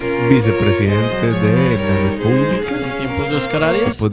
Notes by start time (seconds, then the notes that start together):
0.00 A#3 C#4 F4 A#4
0.41 F4 A#4 C#5
0.85 G#3 G#4 C5 D#5
1.11 F#3
1.29 F3 C#5
1.55 B4
1.75 G3 D#4 A#4
2.17 G#3 G#4 C5
2.62 C#4 F5
3.06 A#3 A#4
3.28 C4 C5
3.50 A#3 C#5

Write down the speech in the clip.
vicepresidente de la República, En tiempos de Oscar Arias. después